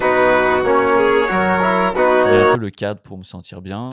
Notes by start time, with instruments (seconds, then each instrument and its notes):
0.00 bassoon B3, trombone D#4, violin F#4, trumpet B4
0.63 bassoon A#3, trombone C#4, trumpet C#5
0.96 violin G#4
1.27 bassoon F#3, trombone F#4, violin A#4
1.61 trombone E4
1.94 bassoon B3, trombone D#4, violin F#4, trumpet B4
2.24 bassoon A#3, trumpet C#5